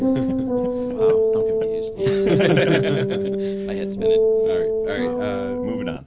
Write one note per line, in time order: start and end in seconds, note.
0.00 0.47 C4
0.47 0.96 B3
0.96 1.96 A3
1.97 3.97 G3
4.00 4.95 A3
4.95 5.95 B3